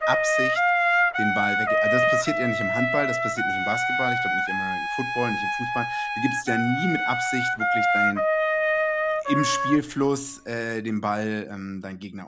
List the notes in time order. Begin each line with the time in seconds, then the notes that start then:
0.00 D#5
0.55 F5
1.13 F#5
1.66 D#5
2.25 E5
3.36 F#5
4.46 G#5
6.46 F#5
7.59 F5
8.16 D#5
9.24 C#5